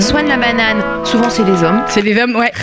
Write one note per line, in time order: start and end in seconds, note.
0.00 0.68 E2
0.00 0.65 G#3
0.00 0.63 B3
0.00 1.00 E4
0.63 2.02 E3
0.63 1.32 A3
0.63 0.97 C#4
1.01 1.35 D#4
1.01 1.34 F#4
1.35 2.02 B3
1.35 2.02 E4
1.35 2.02 G#4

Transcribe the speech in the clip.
Swan la banane, souvent c'est les hommes. C'est les hommes, ouais.